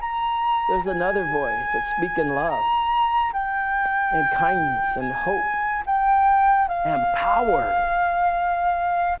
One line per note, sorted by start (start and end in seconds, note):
0.00 0.83 A#5
0.84 2.48 G#5
2.48 3.32 A#5
3.33 4.99 G5
4.99 5.82 G#5
5.86 6.67 G5
6.67 9.17 F5